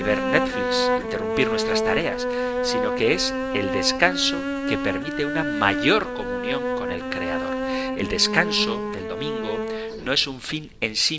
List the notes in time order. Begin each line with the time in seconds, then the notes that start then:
0.00 C4
0.50 B3
1.01 A3
2.01 B3
3.02 C4
4.02 C#4
5.01 D4
6.02 B3
6.99 C4
7.98 G#3
8.98 A3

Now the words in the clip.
ver Netflix, interrumpir nuestras tareas, sino que es el descanso que permite una mayor comunión con el Creador. El descanso del domingo no es un fin en sí